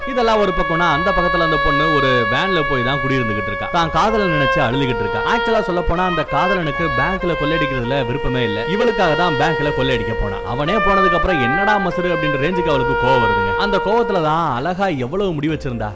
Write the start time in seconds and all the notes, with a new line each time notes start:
0.00 C#5
4.07 C5
4.70 A#4
5.94 D#5
6.27 C5
6.61 C#5
7.19 C5
7.83 A#4
10.65 D5
11.26 G4
11.90 C5
12.51 A#4